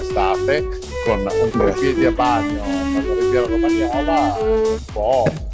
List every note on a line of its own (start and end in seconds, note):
0.00 0.87 F#4
0.91 1.29 B4
1.29 1.51 A4
1.52 1.73 G4
1.73 1.94 F#4
1.94 2.16 E4
2.17 2.61 D4
2.63 3.04 C#4
3.04 3.47 F#4
3.47 3.91 E4
3.91 4.34 D4
4.34 4.78 A3